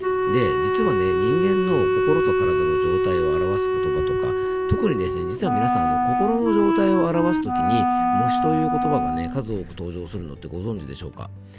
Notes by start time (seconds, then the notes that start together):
0.00 F#4
5.40 B3
6.41 E4
7.09 D#4
7.42 B3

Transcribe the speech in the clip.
で、実はね、人間の心と体の状態を表す言葉とか、特にですね、実は皆さん、あの、心の状態を表すときに、虫という言葉がね、数多く登場するのってご存知でしょうか？